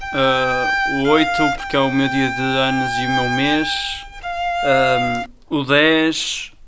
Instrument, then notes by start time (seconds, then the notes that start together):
violin
0.00 G5
1.04 F5
1.58 G5
4.22 F5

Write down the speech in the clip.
Ah, o 8, porque é o meu dia de anos e o meu mês. Ahm, o 10,